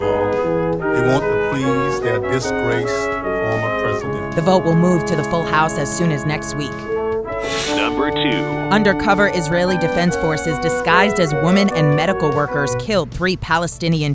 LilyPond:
<<
  \new Staff \with { instrumentName = "trumpet" } { \time 4/4 \tempo 4 = 149 gis'2 ais'4 b'4 | cis''4 dis''8 e''8 fis''4 e''4 | dis''2 cis''2~ | cis''1~ |
cis''2 e''4 fis''4~ | fis''1 | g''4 fis''2 e''4 | fis''8 e''8 d''4 cis''4 b'4 | }
  \new Staff \with { instrumentName = "horn" } { \time 4/4 dis'4 gis'4 g'4 gis'4 | fis'2 gis'2 | a'4 gis'8 fis'8 e'2~ | e'1~ |
e'2 a'2~ | a'1 | b'4 cis''4 b'2 | cis''4 b'4 ais'4 b'4 | }
  \new Staff \with { instrumentName = "trombone" } { \time 4/4 b2 dis'2 | cis'4 b8 cis'8 dis'4 cis'4~ | cis'4 c'4 gis2~ | gis1~ |
gis4~ gis16 a8. e'8 cis'8 d'4~ | d'1~ | d'4 cis'4 fis'4 b4 | fis'1 | }
  \new Staff \with { instrumentName = "tuba" } { \time 4/4 gis4 e4 dis4 gis4 | ais4 b4 c'4 cis'4 | fis4 gis4 cis2~ | cis1~ |
cis4 a4 cis'8 a8 d'4 | d2 d'4 cis'4 | b4 ais4 b4 gis4 | ais4 b4 fis4 b8 b,8 | }
>>